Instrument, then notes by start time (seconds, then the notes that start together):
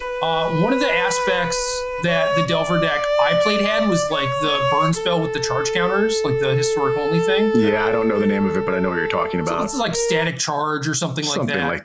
violin
0.00 B4
2.07 C#5
2.47 D5
4.11 C#5
4.94 A4
9.90 A#4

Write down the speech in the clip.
Uh, one of the aspects that the Delver deck I played had was like the burn spell with the charge counters, like the historic only thing. Yeah, I don't know the name of it, but I know what you're talking about. So it's like static charge or something, something like that.